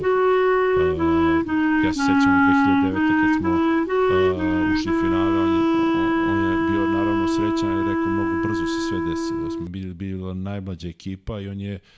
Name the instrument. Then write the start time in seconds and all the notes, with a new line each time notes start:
clarinet
0.00 F#4
0.95 E4
1.44 D#4
1.95 C#4
2.91 D#4
3.40 E4
3.86 F#4
4.35 D#4
4.83 E4